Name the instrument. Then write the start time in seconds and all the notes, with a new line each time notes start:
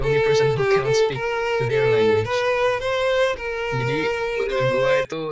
violin
0.02 A4
0.57 G4
0.84 A4
1.14 A#4
1.69 A4
2.24 B4
2.80 C5
3.36 A#4
4.49 C5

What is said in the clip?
only person who cannot speak their language. Jadi menurut gua itu